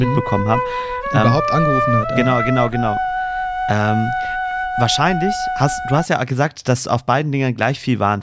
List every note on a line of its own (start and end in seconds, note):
0.01 1.01 B4
1.01 1.35 C#5
1.35 2.02 D5
2.02 2.69 E5
2.72 6.06 F#5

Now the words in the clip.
mitbekommen habe. ähm, Überhaupt angerufen hat. Ja. Genau, genau, genau. Ähm, wahrscheinlich hast du hast ja gesagt, dass auf beiden Dingern gleich viel waren.